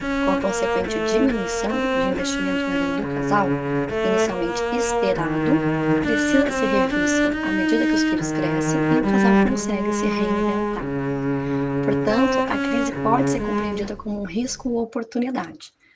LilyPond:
\new Staff \with { instrumentName = "cello" } { \time 4/4 \tempo 4 = 139 cis'4 ais4 a4 ais4 | c'4 cis'2 cis4~ | cis4 a4 ais2 | dis2 d'4 c'4 |
d'4 dis'2 dis4~ | dis4 g4 gis2~ | gis4 cis2. | c'4 cis'4 cis4 gis4 | }